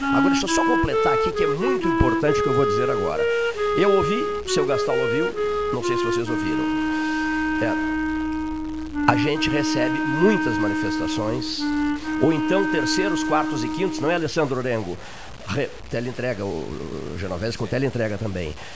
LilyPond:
\new Staff \with { instrumentName = "clarinet" } { \time 4/4 \tempo 4 = 135 cis'4 e'4 a'4 gis'8 fis'8 | e'4 gis'2 ais'4 | gis'2 fis'8 gis'8 ais'4 | gis'4 f'4 dis'2~ |
dis'1 | d'4 dis'2.~ | dis'2 d'4 dis'4~ | dis'1 | }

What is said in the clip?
Agora, deixa eu só completar aqui, que é muito importante o que eu vou dizer agora. Eu ouvi, o seu Gastal ouviu, não sei se vocês ouviram. É, a gente recebe muitas manifestações, ou então terceiros, quartos e quintos, não é, Alessandro Orengo? Re, teleentrega, o, o Genovese com teleentrega também.